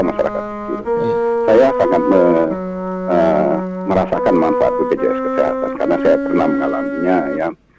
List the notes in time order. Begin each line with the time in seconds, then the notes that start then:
0.00 G#3
0.84 A#3
1.64 B3
2.48 F#3
4.12 B3
4.96 C4
5.76 C#4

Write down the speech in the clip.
masyarakat kecil. Ya. Iya. Saya sangat me- eh, merasakan manfaat BPJS kesehatan karena saya pernah mengalaminya ya.